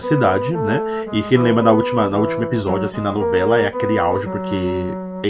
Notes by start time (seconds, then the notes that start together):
0.00 B3
0.52 A3
1.05 G#3
1.33 E3
1.58 B3
2.10 E3
2.65 F#3
2.92 G#3
3.17 A#3
3.71 B3
4.24 F#3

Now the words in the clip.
cidade, né? E quem lembra na última, na último episódio, assim, na novela, é aquele auge, porque é